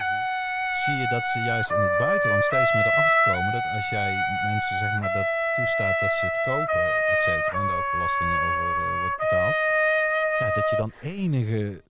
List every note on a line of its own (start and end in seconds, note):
0.00 1.67 F#5
1.69 2.51 D5
2.51 3.34 E5
3.34 5.00 F#5
5.02 6.67 E5
6.67 7.51 D#5
7.53 9.19 C#5
9.19 10.86 D#5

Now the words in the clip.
Mhm. Zie je dat ze juist in het buitenland steeds meer erachter komen dat als jij mensen zeg maar dat toestaat dat ze het kopen, et cetera, en daar ook belastingen over eh, wordt betaald. Ja, dat je dan enige